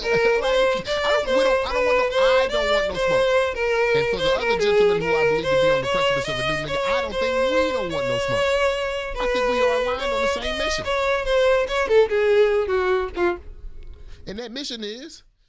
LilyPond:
\new Staff \with { instrumentName = "violin" } { \time 4/4 \tempo 4 = 144 ais'4 c''4 d''4 c''4 | b'4 c''4 d''4 c''4~ | c''8 ais'4. c''8 ais'8 gis'4 | ais'4 c''4 cis''4 dis''4 |
cis''4 c''2 cis''4~ | cis''2 b'2 | cis''4 dis''4 cis''4 c''4 | cis''8 a'8 gis'4. fis'4 f'8 | }